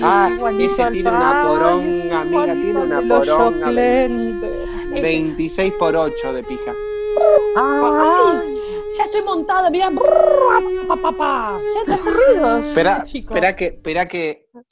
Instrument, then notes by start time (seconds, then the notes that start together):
viola
0.00 F4
0.39 G4
0.80 F4
5.61 G#4
6.05 A#4
6.42 G#4
9.78 F#4
11.42 G#4
11.84 F#4
12.02 E4
12.25 D4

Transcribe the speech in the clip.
Ah, es igualito ese al tiene una poronga, amiga, tiene una poronga, Joclender. 26 por 8 de pija. Ay, Ya estoy montada, mira. Ya te hace ruidos. Espera, espera que, espera que,